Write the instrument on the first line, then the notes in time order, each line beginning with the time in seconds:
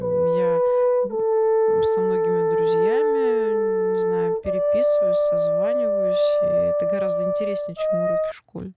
horn
0.00 B4
1.10 A4
4.44 D5
7.77 D#5